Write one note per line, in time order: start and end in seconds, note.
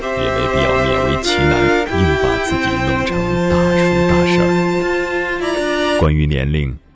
0.00 1.24 C4
0.00 1.22 G4
0.00 1.24 C5
0.00 1.24 E5
1.22 1.86 D4
1.22 1.83 F4
1.22 1.88 A#4
1.22 1.85 F5
1.85 3.09 E4
1.85 2.48 E4
1.85 2.48 G4
1.85 3.09 G5
2.48 3.09 C4
2.48 5.40 C5
3.09 4.79 F3
3.09 6.03 F4
3.09 5.41 A5
4.81 5.40 F4
5.40 5.55 E4
5.40 6.02 D5
5.40 6.03 A#5
5.57 6.03 D4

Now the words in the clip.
也没必要勉为其难，硬把自己弄成大叔大婶儿。关于年龄，